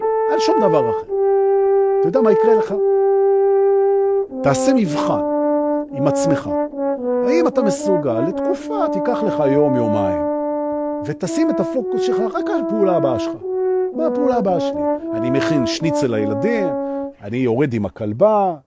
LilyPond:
\new Staff \with { instrumentName = "horn" } { \time 4/4 \tempo 4 = 112 a'2 g'2 | a'4 g'2. | c'4 d'2 cis'4 | d'8 cis'8 b4 cis'8 d'8 e'8 cis'8 |
d'1~ | d'4 e'4 fis'4 e'4~ | e'4 fis'4 b4 cis'8 d'8 | e'4. d'8 cis'2 | }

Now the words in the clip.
על שום דבר אחר. אתה יודע מה יקרה לך? תעשה מבחן עם עצמך. האם אתה מסוגל לתקופה, תיקח לך יום, יומיים, ותשים את הפוקוס שלך רק על הפעולה הבאה שלך. מה הפעולה הבאה שלי? אני מכין שניצל לילדים, אני יורד עם הכלבה,